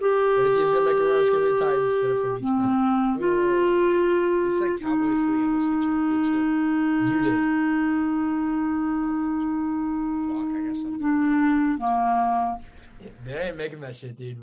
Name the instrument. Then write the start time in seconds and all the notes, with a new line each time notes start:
clarinet
0.00 G4
2.40 C4
3.18 F4
4.80 D#4
11.00 D4
11.77 A#3